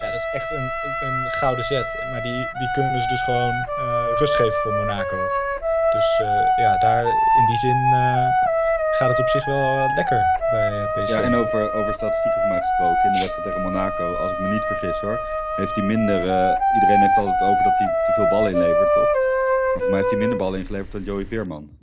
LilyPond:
\new Staff \with { instrumentName = "flute" } { \time 4/4 \tempo 4 = 94 e''1 | fis''4.~ fis''16 d''2 cis''16~ | cis''8. e''4 fis''4~ fis''16 a''8. gis''16~ | gis''8. fis''8 e''8 dis''4 gis''4 fis''16~ |
fis''16 e''8 dis''2 e''4 fis''16~ | fis''8. dis''2.~ dis''16~ | dis''4 e''8 fis''8 g''4 fis''4 | e''4 d''4 c''4 b'4 | }